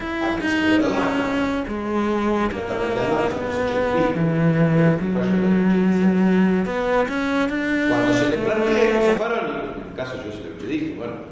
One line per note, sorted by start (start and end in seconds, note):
0.00 0.39 E4
0.40 0.81 D#4
0.81 1.64 C#4
1.67 2.50 G#3
2.51 3.31 A#3
3.31 4.14 B3
4.14 4.98 E3
5.00 6.65 F#3
6.65 7.07 B3
7.08 7.48 C#4
7.48 8.32 D4
8.34 9.17 A3